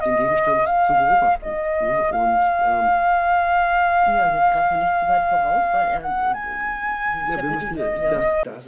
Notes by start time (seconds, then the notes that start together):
0.00 D#5
0.66 F5
1.42 D#5
2.11 F5
6.02 F#5
6.33 G#5
7.76 D#5